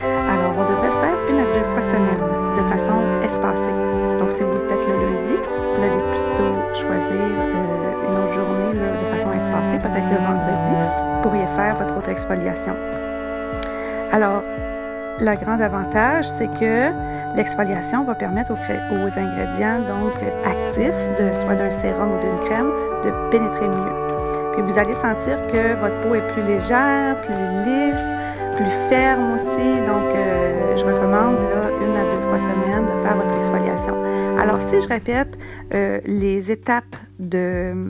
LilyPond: <<
  \new Staff \with { instrumentName = "flute" } { \time 4/4 \tempo 4 = 55 e''8 d''8 c''4 d''8 c''8 b'4 | c''4 b'4 a'4 d''4 | e''4 fis''2 e''4~ | e''2 fis''2~ |
fis''2. e''4~ | e''8 d''2~ d''8 e''4~ | e''4 fis''4 g''4 e''4 | d''4 c''2 b'4 | }
  \new Staff \with { instrumentName = "horn" } { \time 4/4 g'4 a'2 g'4~ | g'8 fis'8 g'4 fis'2 | a'1~ | a'1~ |
a'2 b'2 | a'1~ | a'2 g'2~ | g'8 f'8 e'4 a'4 g'4 | }
  \new Staff \with { instrumentName = "trombone" } { \time 4/4 c'8 d'8 e'4 d'2 | c'4 d'2. | cis'4 d'2 cis'4~ | cis'2 d'2~ |
d'1 | cis'4 fis'2 cis'4~ | cis'4 d'2 c'4 | b4 c'4 d'2 | }
  \new Staff \with { instrumentName = "cello" } { \time 4/4 c'8 b8 a8 g8 fis4 g4 | a4 b8 c'8 d'4 b4 | a8 g8 fis8 e8 d4 a4~ | a2 d2~ |
d4 d'8 cis'8 b8 a8 g4 | a4 d2 a4~ | a4 d'4 b4 c'4 | g4 a8 g8 fis4 g4 | }
>>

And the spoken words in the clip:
Alors, on devrait le faire une à deux fois semaine de façon espacée. Donc, si vous le faites le lundi, vous allez plutôt choisir euh, une autre journée de façon espacée, peut-être le vendredi, pour y faire votre autre exfoliation. Alors, le grand avantage, c'est que l'exfoliation va permettre aux, ingrédients donc actifs, de, soit d'un sérum ou d'une crème, de pénétrer mieux. Puis vous allez sentir que votre peau est plus légère, plus lisse, plus ferme aussi. Donc, euh, je recommande là, une à deux fois semaine de faire votre exfoliation. Alors, si je répète euh, les étapes de